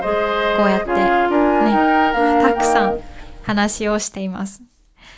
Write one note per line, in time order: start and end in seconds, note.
0.00 0.85 G#3
0.00 0.85 G#4
0.00 0.85 C5
0.00 0.86 D#5
0.85 1.27 C#3
0.85 1.69 F4
0.85 1.28 G#4
0.85 1.30 F5
1.29 1.71 D4
1.29 2.99 A#4
1.29 1.70 G#5
1.70 2.14 D#4
1.70 2.12 G5
2.12 2.56 A#3
2.12 2.53 D4
2.12 2.54 F5
2.53 3.00 D#3
2.53 2.95 A#3
2.53 2.96 G5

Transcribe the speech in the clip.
こうやってねたくさん話をしています